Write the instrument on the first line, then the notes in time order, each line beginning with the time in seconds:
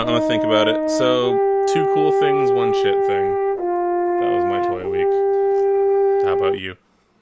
horn
0.01 D#4
1.20 G4
3.58 F4
4.83 G4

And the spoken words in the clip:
I'm gonna think about it. So, two cool things, one shit thing. That was my toy week. How about you?